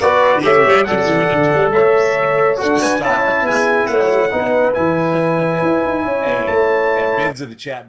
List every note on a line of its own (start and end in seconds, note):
0.00 0.41 B3
0.00 0.42 F#4
0.00 0.43 B4
0.00 0.44 D5
0.42 0.65 A3
0.42 0.85 G4
0.42 0.86 C#5
0.42 0.84 E5
0.66 0.88 G3
0.84 1.05 F#3
0.84 2.56 A4
0.84 1.73 D5
0.84 1.70 F#5
1.05 1.26 E3
1.31 1.53 D3
1.54 1.71 G3
1.71 2.57 A3
1.71 2.59 C#5
1.71 2.58 E5
2.56 3.01 D4
2.56 2.99 F#4
2.56 2.80 A4
2.56 2.81 F#5
2.80 3.01 B4
2.80 3.03 G#5
3.01 3.42 C#4
3.01 4.30 E4
3.01 3.45 C#5
3.01 3.46 A5
3.42 3.85 B3
3.42 3.89 G#4
3.42 3.86 G#5
3.86 4.31 A3
3.86 4.31 C#5
3.86 4.73 F#5
4.30 4.76 B3
4.30 4.73 D#4
4.30 6.04 B4
4.73 5.62 E3
4.73 7.32 E4
4.73 6.46 G#5
5.62 5.83 E4
5.84 6.05 D#4
6.04 6.25 C#4
6.04 7.32 C#5
6.25 6.47 B3
6.46 7.32 A3
6.46 7.32 A5